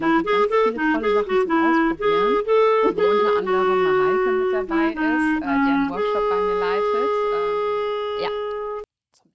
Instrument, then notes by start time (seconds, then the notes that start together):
clarinet
0.00 E4
0.24 G#4
0.49 A4
0.75 D#4
1.00 G#4
1.25 F#4
1.46 E4
1.98 G#4
2.44 A4
2.95 G#4
3.43 F#4
4.67 E4
4.92 D#4
5.42 C#4
5.93 G#4